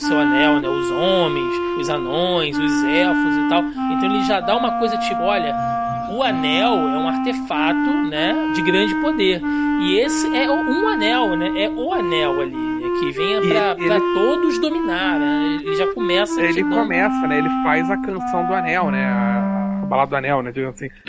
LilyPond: \new Staff \with { instrumentName = "clarinet" } { \time 4/4 \tempo 4 = 96 d'4 f'2. | d'2 c'4 ais4~ | ais2 c'2 | d'4 dis'2 d'4 |
dis'2. f'4 | dis'8 f'8 g'4 f'4. e'8 | d'4 g'8 f'8 e'8 d'8 c'4~ | c'4 b4 g2 | }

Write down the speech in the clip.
seu anel, né? Os homens, os anões, os elfos e tal. Então ele já dá uma coisa tipo, olha, o anel é um artefato, né, de grande poder. E esse é um anel, né? É o anel ali, né? Que venha pra, ele, pra todos dominar, né? Ele já começa Ele começa, né? Ele faz a canção do anel, né? A, a balada do anel, né? Digamos assim.